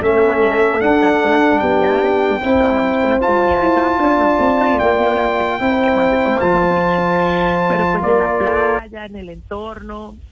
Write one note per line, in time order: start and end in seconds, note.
0.00 0.80 A3
0.00 0.80 C#4
0.00 1.59 A4
0.00 0.81 E5
0.80 2.40 D4
0.80 1.61 D4
0.80 1.59 F#5
1.59 2.41 B3
1.59 2.39 G4
1.59 3.19 G5
2.40 3.20 C4
2.40 3.20 E4
2.40 4.00 C5
3.20 3.60 F4
3.20 5.60 F4
3.20 4.79 A5
3.60 3.98 E4
3.98 4.38 D4
3.98 5.60 D5
4.39 4.79 C4
4.79 5.60 A#3
4.79 6.39 G5
5.60 6.40 C4
5.60 6.40 E4
5.60 8.00 C5
6.40 8.00 F3
6.40 8.79 F4
6.40 8.00 A5
8.00 8.79 A#3
8.00 8.40 A#4
8.00 8.79 D5
8.44 8.79 A4